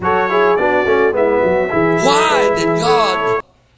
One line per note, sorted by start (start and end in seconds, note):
0.00 0.56 F#3
0.00 0.29 F#4
0.00 0.30 A4
0.00 0.56 C#5
0.29 0.57 E4
0.29 0.58 G#4
0.56 0.84 B3
0.56 0.86 D4
0.56 1.16 F#4
0.56 1.13 D5
0.84 1.11 A3
0.84 1.11 C#4
1.11 1.40 G#3
1.11 1.69 B3
1.11 1.44 E4
1.11 2.85 E5
1.43 1.71 F#3
1.43 1.71 F#4
1.70 1.99 E3
1.70 3.40 E4
1.70 2.00 G#4
1.99 2.27 F#3
1.99 2.28 A4
2.27 2.56 G#3
2.27 2.56 B4
2.56 2.83 E3
2.56 2.84 G#4
2.83 3.40 A3
2.83 3.40 A4
2.83 3.40 C#5